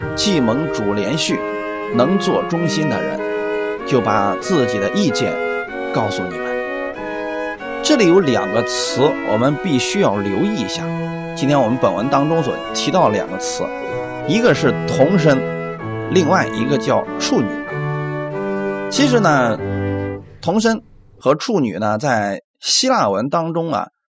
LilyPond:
<<
  \new Staff \with { instrumentName = "trumpet" } { \time 4/4 \tempo 4 = 95 ais'2 c''4 cis''4 | dis''4 b'4 cis''4 dis''4 | f''4 fis''4 dis''4 gis''4 | fis''4 dis''4 e''4 fis''4 |
gis''1 | fis''8 gis''16 a''16 fis''2 e''4~ | e''4 cis''2 d''4~ | d''4 b'4 a'4 g'4 | }
  \new Staff \with { instrumentName = "violin" } { \time 4/4 g'2 gis'2 | ais'4 gis'4 fis'2 | gis'4 fis'2 b'4 | cis''4 b'4. ais'8 b'4~ |
b'2. cis''4~ | cis''8 a'8 b'4. a'8 gis'4~ | gis'4 e'2 d'4 | fis'4 g'4 fis'4 d'4 | }
  \new Staff \with { instrumentName = "horn" } { \time 4/4 dis'2. f'4 | dis'2 cis'4 b4~ | b4 cis'4 b8 cis'8 dis'4 | cis'4 fis'4 e'4 fis'4 |
e'1~ | e'4. cis'8 dis'4 b4~ | b4 a2. | d'2~ d'8 c'8 b4 | }
  \new Staff \with { instrumentName = "double bass" } { \time 4/4 dis2 gis4 g8 f8 | g4 gis4 ais4 b4 | gis4 ais4 b4 gis4 | ais4 b4 cis'4 dis'4 |
e'4 e4 e'8 dis'8 cis'8 b8 | a8 fis8 b4 b,4 e4~ | e4 a,4 a4 fis4 | d4 g4 d4 g,4 | }
>>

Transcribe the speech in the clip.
既蒙主连续，能做忠心的人，就把自己的意见告诉你们。这里有两个词，我们必须要留意一下。今天我们本文当中所提到两个词，一个是童身，另外一个叫处女。其实呢，童身和处女呢，在希腊文当中啊，